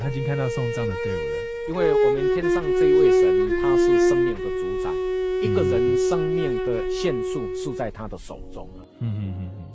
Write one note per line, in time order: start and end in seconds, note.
0.00 1.74 A#4
1.74 2.17 G#4
2.17 2.39 F#4
2.41 2.61 F4
2.61 3.48 F#4
3.48 4.35 F4
4.36 7.84 F#4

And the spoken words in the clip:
他已经看到送葬的队伍了。因为我们天上这一位神，他是生命的主宰，一个人生命的限数是在他的手中。嗯嗯嗯。